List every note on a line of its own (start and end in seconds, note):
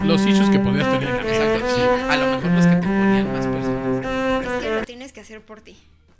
0.00 0.80 G3
0.80 1.00 C4
1.04 1.22 B3
1.22 1.60 A3
1.60 2.00 B3
2.00 2.40 C4
2.42 2.83 F3
2.85 3.24 G3
3.24 4.03 C3
4.03 4.43 C4
4.44 4.63 B3
4.63 4.83 A3